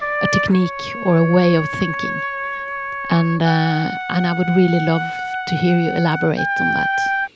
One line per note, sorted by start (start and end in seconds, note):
0.00 0.48 D5
0.51 3.42 C#5
3.44 6.34 F#5
6.36 7.28 G5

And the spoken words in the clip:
a technique or a way of thinking and uh, and i would really love to hear you elaborate on that